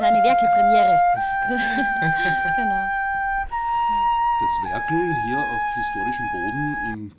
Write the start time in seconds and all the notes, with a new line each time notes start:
0.00 F5
1.15 G5
3.50 A#5
4.64 G#5